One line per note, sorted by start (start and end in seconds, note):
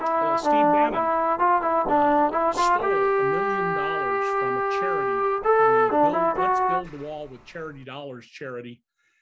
0.00 0.43 E4
0.43 0.90 D4
0.93 1.39 E4
1.39 1.61 F4
1.61 1.85 E4
1.88 2.31 D4
2.31 2.55 E4
2.56 2.80 F4
2.82 5.42 G4
5.44 5.91 A4
5.91 6.12 D4
6.12 6.35 E4
6.36 6.83 F#4